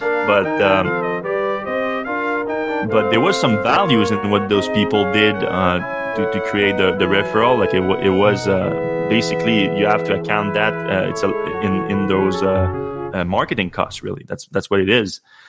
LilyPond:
<<
  \new Staff \with { instrumentName = "trumpet" } { \time 4/4 \tempo 4 = 146 f''4 g''4 f''8 dis''8 d''4 | dis''4 f''4 g''4 f''4~ | f''4 cis''2 dis''4 | f''4 fis''4 gis''4 fis''4~ |
fis''4 gis''2 fis''4~ | fis''4 e''2.~ | e''4 b'2 cis''4~ | cis''4 b'4 a'4 gis'4 | }
  \new Staff \with { instrumentName = "horn" } { \time 4/4 ais'2 a'4 b'4 | c''4 ais'2 c''4~ | c''4 ais'2 gis'4~ | gis'4 ais'8 c''8 cis''2 |
b'1~ | b'8 a'8 gis'2.~ | gis'2. a'4~ | a'4. gis'4 fis'4 f'8 | }
  \new Staff \with { instrumentName = "trombone" } { \time 4/4 d'4 dis'8 d'8 c'4 g'4~ | g'4 f'4 dis'8 d'8 c'4~ | c'4 f'4 fis'4 dis'4 | cis'2 e'2 |
dis'4 e'2. | dis'4 b2.~ | b4 e'2. | fis'4. cis'2~ cis'8 | }
  \new Staff \with { instrumentName = "tuba" } { \time 4/4 ais4 dis4 f4 g4 | c'4 d'4 dis'4 a4~ | a4 ais2 c'4 | cis'2. a4 |
b4 e8 fis8 gis8 a8 b4 | b,4 e2.~ | e2. a8 gis8 | fis8 e8 dis8 f8 fis8 fis,8 cis4 | }
>>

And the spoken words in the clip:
but um, but there was some values in what those people did uh, to, to create the, the referral. Like it it was uh, basically you have to account that uh, it's a, in in those uh, uh, marketing costs. Really, that's that's what it is.